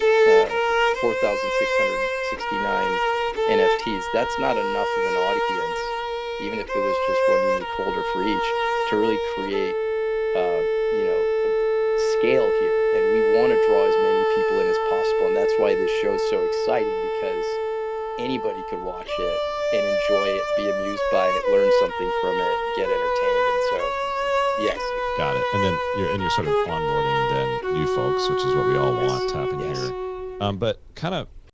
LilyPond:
\new Staff \with { instrumentName = "violin" } { \time 4/4 \tempo 4 = 63 a'8 ais'8 c''4. ais'4 a'8 | ais'2. c''4 | ais'2 a'2~ | a'1~ |
a'1 | d''2 cis''8 b'8 ais'4 | b'4 cis''4 b'4. ais'16 gis'16 | ais'4 fis'2. | }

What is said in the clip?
uh, four thousand six hundred sixty nine NFTs. That's not enough of an audience, even if it was just one unique holder for each, to really create, uh, you know, scale here. And we want to draw as many people in as possible, and that's why this show is so exciting because anybody could watch it and enjoy it, be amused by it, learn something from it, get entertained. And so, yes. Got it. And then you're, and you're sort of onboarding then new folks, which is what we all yes. want to happen yes. here. Um, but kind of